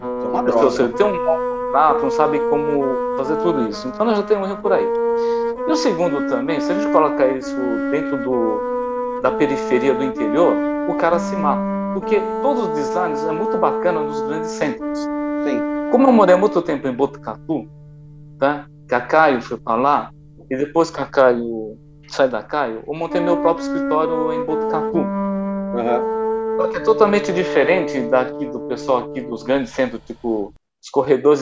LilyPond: \new Staff \with { instrumentName = "bassoon" } { \time 4/4 \tempo 4 = 65 b,4 b4 ais4 b8 a8 | gis4 ais4 b8 cis'8 d'4 | cis'4 b4 a4 d'4 | g4 a2. |
d'2 d2~ | d1~ | d4 d'8 cis'8 b8 a8 g4 | a4 d2. | }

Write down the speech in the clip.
São uma droga. Seja, tem um bom contrato, não sabe como fazer tudo isso. Então, nós já temos um erro por aí. E o segundo também, se a gente colocar isso dentro do, da periferia do interior, o cara se mata. Porque todos os designs é muito bacana nos grandes centros. Sim. Como eu morei muito tempo em Botucatu, tá? Cacaio foi para lá, e depois Cacaio sai da Caio, eu montei meu próprio escritório em Botucatu. Uhum. Só que é totalmente diferente daqui do pessoal aqui dos grandes centros, tipo os corredores